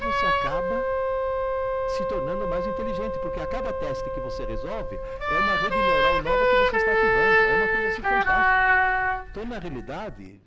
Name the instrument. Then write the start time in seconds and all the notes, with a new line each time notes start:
oboe
0.00 C#5
0.51 C5
5.20 D5
5.70 C5
6.25 B4
6.72 A4
8.03 G4
8.24 F#4